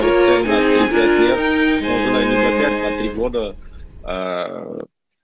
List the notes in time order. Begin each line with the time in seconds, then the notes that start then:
0.00 A#3 F4 A#4 C#5
0.42 C4 D#4 G#4 G#5
0.90 D4 F4 A#4
1.34 D#4 G5
1.79 G#3 C5 G#5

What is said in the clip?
вот цель на 3-5 лет, ну, уже, наверное, не на 5, на 3 года э,